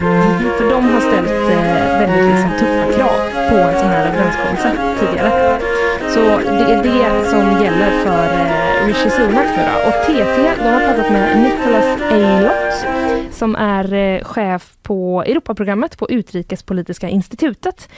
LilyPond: <<
  \new Staff \with { instrumentName = "flute" } { \time 4/4 \tempo 4 = 145 c''4 cis''4 dis''2 | f''4 ais''4 gis''4 dis''4 | f''4 fis''4 gis''4 fis''8 f''8 | dis''8 f''4 cis''4 dis''4 f''8~ |
f''8 dis''4 f''4 gis''4 f''8~ | f''8 ais''4 gis''4 g''4 f''8~ | f''8 dis''4 f''4 g''4. | a''4 ais''8 a''8 g''2 | }
  \new Staff \with { instrumentName = "horn" } { \time 4/4 a'4 ais'4 gis'8 ais'8 c''4 | cis''2 c''2 | cis''2 c''8 cis''8 dis''8 gis'8 | ais'8 c''4 ais'4 gis'4.~ |
gis'1~ | gis'8 cis''4 c''4 ais'8 dis''8 d''8~ | d''8 c''4 ais'2~ ais'8 | c''4 d''2 c''8 ais'8 | }
  \new Staff \with { instrumentName = "cello" } { \time 4/4 f'2 dis'4 gis'4~ | gis'4 fis'8 f'8 dis'4 gis'4~ | gis'4 cis'8 dis'8 f'4 dis'8 cis'8~ | cis'8 c'4 f'4 dis'4 cis'8~ |
cis'8 c'4 cis'4 dis'4 cis'8~ | cis'8 f'4 dis'8 f'8 g'16 gis'16 ais'4 | gis'8 g'4 f'4 dis'8 f'8 g'8 | dis'4 f'2 e'4 | }
  \new Staff \with { instrumentName = "cello" } { \time 4/4 f4 ais4 c'4 gis4 | cis'4 fis4 gis2 | cis'4 ais4 gis8 ais8 c'8 cis'8 | c'8 ais8 a8 ais4 c'4 cis'8~ |
cis'8 gis4 cis'4 c'4 cis'8~ | cis'8 ais4 c'8 d'8 dis'4 ais8~ | ais8 c'4 d'4 dis'4. | c'4 d'8 c'8 ais4 c'4 | }
>>